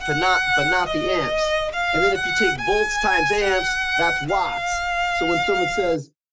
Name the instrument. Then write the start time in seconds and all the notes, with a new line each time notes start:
violin
0.00 F#5
0.86 D#5
1.72 F5
2.14 F#5
2.58 G#5
3.40 F#5
4.28 F5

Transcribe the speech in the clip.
but not but not the amps. And then if you take volts times amps, that's watts. So when someone says,